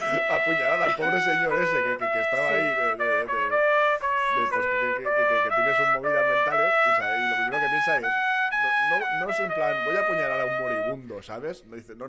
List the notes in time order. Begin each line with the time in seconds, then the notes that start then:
0.00 E5
1.00 F#5
1.49 B4
2.00 E5
2.98 D5
3.27 C#5
3.50 D5
4.01 C#5
4.51 B4
5.04 D5
5.50 E5
6.03 D5
6.51 E5
7.01 F#5
7.51 G#5
8.02 F#5
8.51 G#5
9.00 F#5
9.28 E5
9.49 D#5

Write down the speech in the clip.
a apuñalar al pobre señor ese que, que- que estaba Sí. ahí de, de- de- de- de- Sí, pues sí. que, que- tiene sus movidas mentales y, sabe- y lo primero que piensa es no, no, no es en plan, voy a apuñalar a un moribundo, ¿sabes? No dice, no,